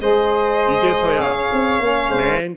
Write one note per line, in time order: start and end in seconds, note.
0.00 1.19 G#3
0.00 1.80 G#4
0.00 1.21 C5
0.00 1.20 D#5
1.19 1.49 C#4
1.19 2.10 C#5
1.19 2.40 F5
1.52 1.79 C4
1.79 2.08 A#3
1.79 2.40 C#4
2.08 2.38 G#3
2.08 2.40 C5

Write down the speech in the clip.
이제서야 맨